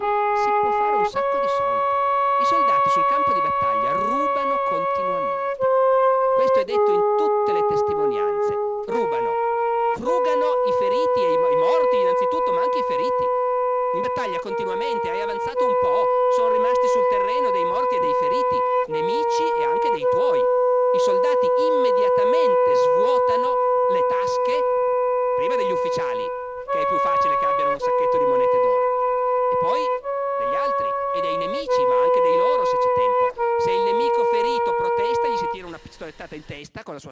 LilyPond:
\new Staff \with { instrumentName = "saxophone" } { \time 4/4 \tempo 4 = 54 gis'4 cis''2.~ | cis''4 c''4 gis'2 | ais'4 b'2.~ | b'4 ais'4 b'2~ |
b'4 ais'4 b'2~ | b'1 | cis''4 b'2 cis''4~ | cis''8 b'4. ais'2 | }